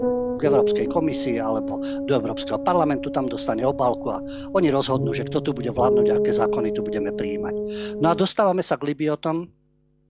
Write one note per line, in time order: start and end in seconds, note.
0.00 0.41 B3
0.43 0.84 G#3
0.84 4.94 C#4
4.94 5.76 C#3
5.77 8.21 G#3